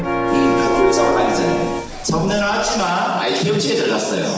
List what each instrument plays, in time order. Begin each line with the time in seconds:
0.00 cello A#2, trombone C#4, flute F4, violin A#4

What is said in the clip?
이 교육 사원 하기 전에. 3년 나왔지만 IT 업체에 들어갔어요.